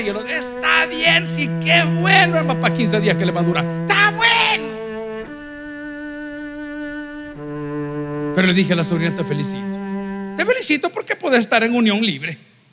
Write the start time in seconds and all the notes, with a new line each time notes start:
0.00 B3
1.05 E3
4.20 A3
5.26 D4
7.35 D3
8.40 G3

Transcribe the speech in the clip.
Y el está bien, sí, qué bueno. Es para 15 días que le va a durar. Está bueno. Pero le dije a la sobrina, te felicito. Te felicito porque puedes estar en unión libre.